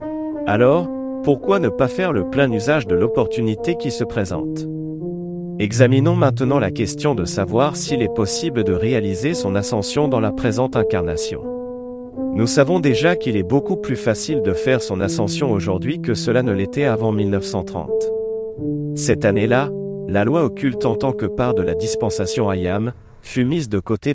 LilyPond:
\new Staff \with { instrumentName = "tuba" } { \time 4/4 \tempo 4 = 84 dis'8 d'8 c'4 b4 c'8 ais8 | a4 ais4 dis4 f4 | ais,4 d4 f4 ais4 | a4 b4 c'4 a4 |
b4 c'4 a4 gis4 | a4 e2 b8 a8 | g4 a4 d4 g4~ | g4 gis4 a2 | }